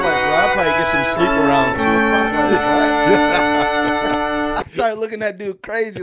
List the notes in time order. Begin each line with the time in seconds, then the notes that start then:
0.00 D#4 F#4 B4 F#5
0.57 E4 G#5
1.16 C#4 A4 A5
1.75 A3 C#4 G5
2.29 D4 F#5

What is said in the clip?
Like, bro, I probably get some sleep around two o'clock. Like, what? I started looking at dude crazy.